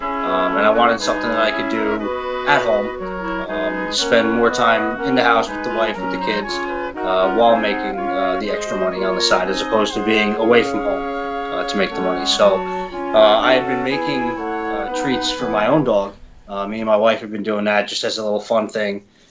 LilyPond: <<
  \new Staff \with { instrumentName = "flute" } { \time 4/4 \tempo 4 = 121 gis'4 cis''4 b'4 e''4 | dis''2 cis''4 b'4 | cis''4 dis''4 fis''4 gis''4 | ais''4 gis''4 fis''4 gis''8 fis''8 |
f''4 dis''4 cis''8 ais''8 gis''4 | fis''4 f''2. | fis''4 a''4 gis''4 fis''4 | gis''4 fis''2 gis''4 | }
  \new Staff \with { instrumentName = "oboe" } { \time 4/4 e'4. fis'8 gis'4. ais'8 | b'2 ais'4 gis'4 | fis'2. b'4 | ais'8 c''8 cis''8 b'8 ais'4 gis'4 |
cis''4 c''4 cis''4 dis''4 | c''4 cis''2.~ | cis''2~ cis''8 b'8 a'4 | gis'4 cis''4 b'2 | }
  \new Staff \with { instrumentName = "clarinet" } { \time 4/4 cis'2 dis'4 e'4 | fis'2~ fis'8 e'8 dis'4 | cis'4 b4 cis'4 dis'8 f'8 | cis'8 dis'8 f'4 fis'8 f'8 dis'4 |
f'8 fis'8 gis'8 fis'8 f'4 dis'4 | gis'1 | cis'4 fis'4 f'4 fis'4 | e'2 dis'4 b4 | }
  \new Staff \with { instrumentName = "bassoon" } { \time 4/4 cis'8 b8 a4 gis4 cis'4 | b2 fis4 gis4 | ais4 b4 ais4 gis4 | fis4 cis4 dis'8 cis'8 c'4 |
cis'4 gis4 ais4 c'4 | gis4 cis'2. | a8 gis8 fis4 cis'4 d'8 cis'8 | b4 a4 b4 e4 | }
>>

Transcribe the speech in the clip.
um, and I wanted something that I could do at home, um, spend more time in the house with the wife, with the kids, uh, while making uh, the extra money on the side, as opposed to being away from home uh, to make the money. So uh, I had been making uh, treats for my own dog. Uh, me and my wife had been doing that just as a little fun thing.